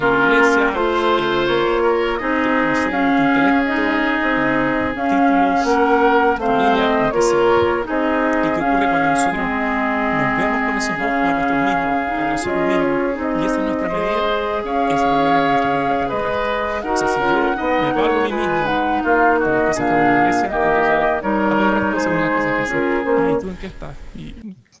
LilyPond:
<<
  \new Staff \with { instrumentName = "flute" } { \time 4/4 \tempo 4 = 82 ais'4 c''4 cis''4 dis''4 | f''4 dis''4.~ dis''16 f''4 fis''16~ | fis''8. f''8 dis''8 cis''4 dis''4 f''16~ | f''8. dis''2~ dis''16 f''4~ |
f''4 dis''8 cis''8 dis''2 | f''2 dis''4 fis''4~ | fis''4 gis''8 fis''8 f''8 dis''8 f''4 | dis''4 cis''4 c''4 ais'8 c''16 cis''16 | }
  \new Staff \with { instrumentName = "oboe" } { \time 4/4 f'4 c''4. ais'8 gis'4~ | gis'2.~ gis'8. ais'16~ | ais'8. c''4 ais'4 gis'4~ gis'16~ | gis'1~ |
gis'2. c''4 | cis''2 b'4 ais'4 | dis''8 cis''8 b'4 f'8 fis'8 gis'4 | g'4 ais'4 gis'2 | }
  \new Staff \with { instrumentName = "clarinet" } { \time 4/4 cis'4 f'2 dis'4 | cis'4 dis'4.~ dis'16 cis'4~ cis'16~ | cis'8. c'4 f'4 dis'4 cis'16~ | cis'8. c'2~ c'16 cis'4~ |
cis'8 dis'8 f'4 dis'4 gis'4~ | gis'2. fis'8 f'8 | dis'4 f'8 dis'4. d'4 | ais4 dis'2 f'8 cis'8 | }
  \new Staff \with { instrumentName = "bassoon" } { \time 4/4 ais4 a4 ais4 c'4 | cis'4.~ cis'16 c'4 cis'4 ais16~ | ais8. a4 ais4 c'4 cis'16~ | cis'8. gis2~ gis16 cis4~ |
cis4 cis'4 c'4 gis4 | cis'2 gis4 dis'8 cis'8 | b8 ais8 gis4 ais4 ais,4 | dis4 g4 gis4 cis'8 ais8 | }
>>